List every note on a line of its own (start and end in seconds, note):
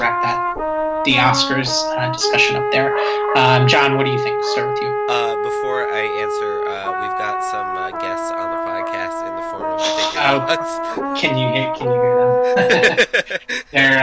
0.00 0.56 F4
0.58 1.10 D#4
1.10 1.66 C#4
1.66 2.20 D#4
2.20 6.79 G#4
6.84 7.92 F#4
7.92 9.59 E4
9.61 10.13 D#4
10.13 10.96 E4
10.98 11.23 C#4
11.23 11.79 D#4
11.83 12.94 B3